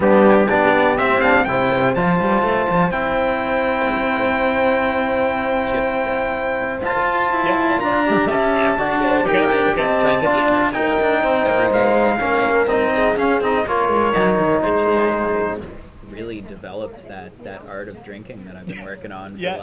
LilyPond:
<<
  \new Staff \with { instrumentName = "trumpet" } { \time 4/4 \tempo 4 = 123 g'4 d''4 e''8 f''8 g''4 | a''2 g''2~ | g''1~ | g''2 a''2 |
ais''4 a''2 g''4 | a''2 g''2 | f''2 dis''4 f''8 dis''8 | cis''2 c''2 | }
  \new Staff \with { instrumentName = "horn" } { \time 4/4 d'4 g'2 c''4~ | c''1~ | c''1~ | c''1 |
d''4 e''4 d''8 c''8 ais'4 | dis''4 d''4 ais'4 c''4~ | c''4 ais'4. gis'4. | ais'2 gis'2 | }
  \new Staff \with { instrumentName = "trombone" } { \time 4/4 b4 d'4 c'8 d'8 e'4 | f'2 e'2~ | e'1~ | e'2 f'2~ |
f'8 g'4. fis'4 g'4~ | g'4 f'4 dis'2~ | dis'4 cis'4 dis'4 cis'8 dis'8 | f'4 dis'2. | }
  \new Staff \with { instrumentName = "cello" } { \time 4/4 g4 b4 c'4 c4 | f8 g8 a8 f8 c'2~ | c'1~ | c'2 f'4 e'4 |
d'4 cis'4 d'4 dis'8 d'8 | c'4 d'4 dis'8 d'8 c'8 ais8 | gis4 ais4 c'4 cis'8 c'8 | ais8 gis8 fis8 dis8 gis2 | }
>>